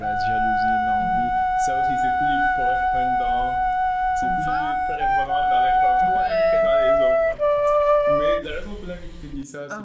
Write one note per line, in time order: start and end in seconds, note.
0.00 4.99 F#5
4.99 5.25 G5
5.26 6.28 F#5
6.28 7.33 E5
7.38 8.43 D5